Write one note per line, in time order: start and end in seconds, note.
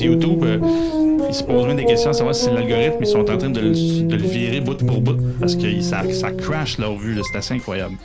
0.00 0.60 E3
0.60 0.89 E4
0.89 1.17 D#4
1.17 1.47 C#4
1.49 1.79 B3
1.82 2.39 A#3
2.39 2.69 B3
2.70 3.00 A#3
3.00 3.30 G#3
3.31 3.60 F#3
3.60 4.20 E3
4.20 4.79 F#3
4.79 5.39 B2
5.39 5.99 F3
6.01 6.61 F#3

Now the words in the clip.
YouTube, ils se posent même des questions à savoir si l'algorithme, ils sont en train de le, de le virer bout pour bout parce que ça, ça crash leur vue. C'est assez incroyable.